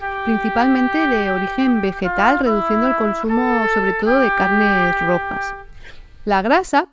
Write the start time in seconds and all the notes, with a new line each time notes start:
0.00 G4
2.02 F4
2.44 E4
3.28 A4
4.05 G4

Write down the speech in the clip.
principalmente de origen vegetal, reduciendo el consumo sobre todo de carnes rojas. La grasa,